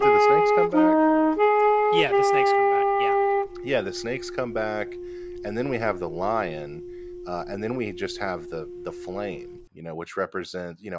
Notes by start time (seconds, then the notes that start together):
0.00 G#4
0.71 D#4
1.36 G#4
2.08 G4
3.45 F4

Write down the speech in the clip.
Did the snakes come back? Yeah, the snakes come back. Yeah. yeah the snakes come back and then we have the lion uh, and then we just have the the flame you know which represents you know